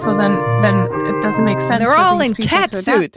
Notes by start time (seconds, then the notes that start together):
0.00 D3 F4 A#4 D5
0.45 A#2
0.91 D#3 G4 C5
1.31 C3 D#4 A4
1.53 G4